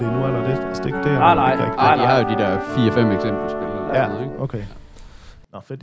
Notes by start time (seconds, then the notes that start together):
0.00 F#2 A3 C#4 F#4
0.87 F#3 C#4 F#4 A4
1.33 E4
1.77 B2 B3 D4 G4
2.25 C#3
2.65 D3 A3 F#4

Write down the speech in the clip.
det endnu, er der det? Altså det, det er Nej, der nej. ikke rigtigt. Ej, Nej, de nej. har jo de der 4-5 eksempelspil eller sådan Ja, noget, ikke? okay. Nå, fedt.